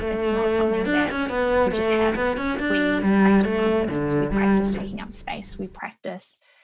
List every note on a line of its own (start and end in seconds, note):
0.00 0.86 A3
0.86 1.07 D4
1.10 1.29 C#4
1.29 1.71 B3
1.71 2.15 A3
2.15 2.37 B3
2.37 2.58 C#4
2.59 3.02 D4
3.02 3.44 G3
3.44 3.88 A3
3.88 4.30 D3
4.30 4.74 G3